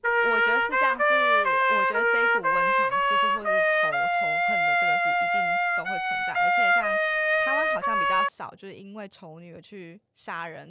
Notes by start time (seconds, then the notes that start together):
0.03 A#4
0.71 C5
0.98 D5
1.44 C5
1.93 A#4
2.43 C5
2.90 C#5
3.44 D#5
3.91 F5
5.84 F#5
6.34 F5
6.82 D#5
7.81 C#5